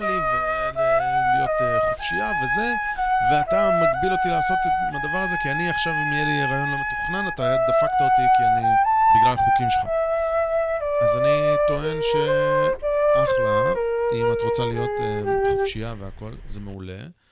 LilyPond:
\new Staff \with { instrumentName = "flute" } { \time 4/4 \tempo 4 = 122 dis''4. e''8 fis''4 dis''4 | gis''2 fis''4 e''4 | fis''2 gis''2~ | gis''2. e''4 |
fis''4. g''8 a''4 g''8 fis''8 | e''2 d''2 | ais'4 c''4 d''4 c''4 | ais'2 gis'4 g'4 | }